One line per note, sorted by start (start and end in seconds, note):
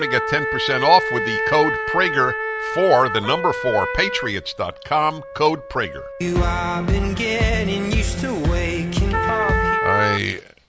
0.00 3.21 A4
3.24 4.31 B4
4.31 9.11 C#5
9.11 10.17 A4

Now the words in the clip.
to get 10% off with the code Prager for the number 4 patriots.com code Prager. I